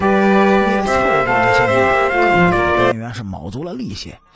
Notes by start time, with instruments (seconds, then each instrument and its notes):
0.00 cello G3, saxophone G4, violin B4, trumpet D5
0.83 cello C4, violin C5, trumpet E5
1.05 cello A#3
1.25 cello A3, saxophone A4, trumpet F5
1.48 cello A#3
1.67 cello C4, saxophone G4, trumpet E5
1.90 cello A#3
2.09 cello A3, saxophone F4, trumpet F5
2.34 cello F3
2.51 cello A#3, violin A#4, trumpet D5
2.77 cello A3, violin C5